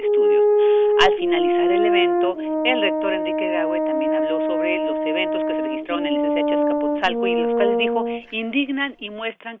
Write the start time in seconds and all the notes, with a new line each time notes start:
0.00 G#4
1.18 F4
2.33 D#4
5.89 D4
7.05 A#3